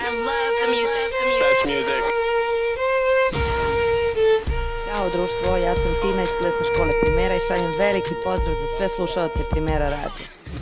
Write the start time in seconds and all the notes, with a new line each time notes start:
0.02 A#4
1.11 C5
1.67 A#4
2.76 C5
3.32 A#4
4.14 A4
4.49 A#4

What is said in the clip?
I love the music. the music. Best music. Ćao društvo, ja sam Tina iz plesne škole Primera i šaljem veliki pozdrav za sve slušalce Primera radija.